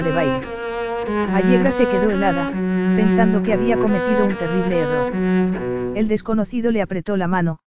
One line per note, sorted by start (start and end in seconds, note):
0.00 0.42 C4
0.43 1.06 A#3
1.06 1.27 G#3
1.27 1.66 F#3
1.66 2.08 B3
2.12 2.52 C#4
2.52 3.46 F#3
3.48 3.88 B2
3.88 4.29 B3
4.32 4.71 A#3
4.71 5.12 B3
5.12 5.53 F#3
5.57 5.99 B2